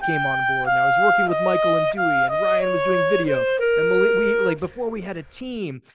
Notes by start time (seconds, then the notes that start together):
0.00 G5
0.65 F5
1.27 D#5
1.96 F5
2.29 D#5
2.60 C#5
3.26 C5
3.59 A#4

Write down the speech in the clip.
came on board and I was working with Michael and Dewey and Ryan was doing video and we like before we had a team,